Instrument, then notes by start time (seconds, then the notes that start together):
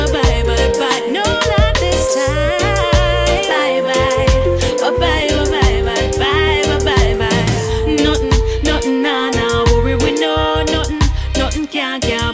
horn
0.00 A#4
1.19 D#5
1.76 C5
2.33 D5
3.47 C5
4.60 B4
5.20 G4
7.52 A4
8.63 A#4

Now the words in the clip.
bye bye bye. No, this time. Bye bye. Bye bye bye bye bye bye. Nothing, nothing. Worry we know nothing, nothing can